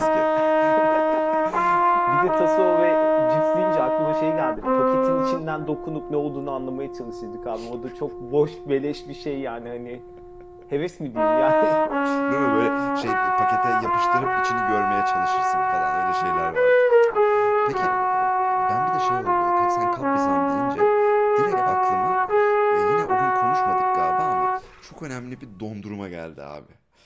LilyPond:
\new Staff \with { instrumentName = "trombone" } { \time 4/4 \tempo 4 = 78 dis'2 f'4 dis'4~ | dis'2 c'4 f'4~ | f'1~ | f'2~ f'8 dis'4 cis'8~ |
cis'4 fis'4 f'8 fis'4.~ | fis'4. b'8 ais'16 gis'8. fis'4~ | fis'4 f'4 cis'4 gis'4 | fis'4 gis'4 fis'2 | }